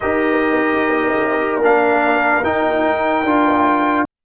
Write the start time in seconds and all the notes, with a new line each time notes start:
0.00 D#4 G4 A#4 D#5
1.59 A#3 D4 F5
2.42 D#4 G5
3.24 D4 F4